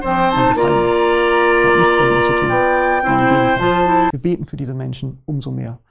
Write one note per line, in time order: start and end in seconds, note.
0.00 0.31 F3
0.00 0.54 C4
0.00 0.55 C5
0.00 0.30 G5
0.30 0.56 D#4
0.30 0.58 A5
0.54 2.45 A#3
0.54 3.02 F4
0.54 3.02 D5
0.54 2.48 A#5
2.48 3.02 B3
2.48 3.57 G5
3.02 3.56 C4
3.02 3.57 E4
3.02 4.10 C5
3.58 4.10 F3
3.58 3.85 F4
3.58 4.10 A5
3.85 4.10 E4